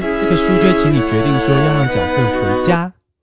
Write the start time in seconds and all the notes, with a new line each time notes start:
0.00 C#4 E4 G#4 E5
0.92 A3 C#5 F#5
1.85 B3 D#4 B4
2.33 F#4